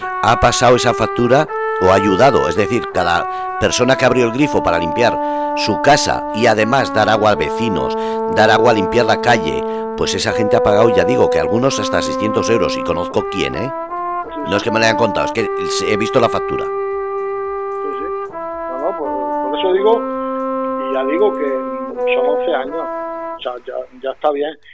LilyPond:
\new Staff \with { instrumentName = "trombone" } { \time 4/4 \tempo 4 = 82 fis'4 g'4 a'4. g'8 | fis'4 e'4 d'2~ | d'4 cis'4 a2~ | a2 b2 |
c'2 g'8 e'8 f'8 e'8 | d'4 g'2.~ | g'4 e'4 d'4 c'4~ | c'2 b4 e'4 | }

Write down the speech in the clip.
ha pasado esa factura o ha ayudado. Es decir, cada persona que abrió el grifo para limpiar su casa y además dar agua a vecinos, dar agua a limpiar la calle, pues esa gente ha pagado, ya digo, que algunos hasta 600 euros. Y conozco quién, ¿eh? No es que me lo hayan contado, es que he visto la factura. Sí, sí. No, no, por, por eso digo y ya digo que mm, son 11 años, o sea, ya, ya está bien.